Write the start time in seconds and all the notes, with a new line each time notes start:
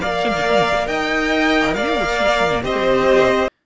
0.00 A#3 A#4 D5 F5
0.87 D#4 D#5 G5
1.74 A#3 D5 F5
2.62 C4 G4 C5 D#5